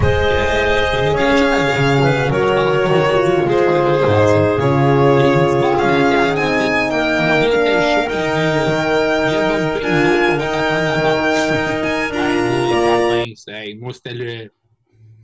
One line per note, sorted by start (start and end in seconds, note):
0.00 1.14 G#3
0.00 2.32 G#4
0.00 1.13 C5
0.00 1.16 D#5
1.13 1.71 C#4
1.13 1.99 C#5
1.13 2.32 F5
1.73 2.29 C#3
2.03 2.30 B4
2.29 2.86 F#3
2.29 3.13 F#4
2.29 2.88 A#4
2.29 3.47 C#5
2.86 3.44 D#3
2.86 3.45 F#4
3.13 3.99 F4
3.45 4.03 G#3
3.45 6.91 G#4
3.45 4.60 C5
4.05 4.58 G#2
4.05 4.57 D#4
4.57 5.73 C#3
4.57 6.30 F4
4.57 5.75 C#5
5.78 6.36 C#4
5.78 6.36 F5
6.34 6.90 C4
6.34 7.50 D#4
6.34 6.90 G#5
6.90 8.06 A#3
6.90 7.48 G5
6.96 12.69 A#4
7.51 8.09 D4
7.51 8.08 F5
8.08 9.82 D#4
8.08 8.66 D#4
8.08 9.81 G5
8.66 9.23 D#3
9.23 9.81 D#4
9.81 10.38 D4
9.81 10.39 F4
9.81 10.38 G#5
10.38 10.96 D#4
10.38 12.12 D#4
10.38 11.83 G5
10.96 11.53 D#3
11.55 12.10 D#4
11.83 12.11 G#5
12.10 12.68 D4
12.10 13.25 F4
12.10 13.25 A#5
12.69 13.25 A#3
12.69 13.25 D5